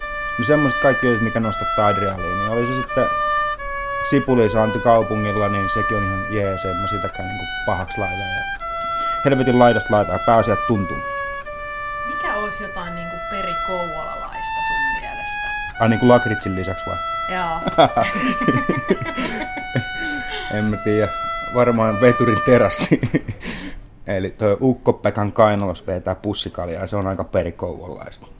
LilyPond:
\new Staff \with { instrumentName = "oboe" } { \time 4/4 \tempo 4 = 84 d''2 e''4 d''8 cis''8 | d''4 cis''4 b'4 d''4~ | d''4 e''4 fis''4 g''4 | e''4 fis''4 e''8 d''8 cis''4 |
d''2 e''2 | a''4 gis''4 fis''4 e''4~ | e''4 d''4. e''8 fis''4~ | fis''4 e''4. d''4. | }